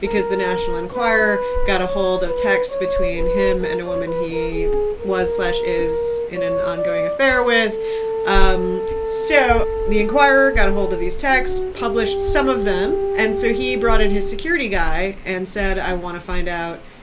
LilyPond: \new Staff \with { instrumentName = "horn" } { \time 4/4 \tempo 4 = 133 ais'2 b'2 | cis''4 b'4 cis''4 b'4 | ais'8 cis''8 b'8 ais'8 gis'4 ais'4~ | ais'2 cis''4 d''4 |
cis''8 b'8 a'2.~ | a'1~ | a'4 fis'4 g'2~ | g'1 | }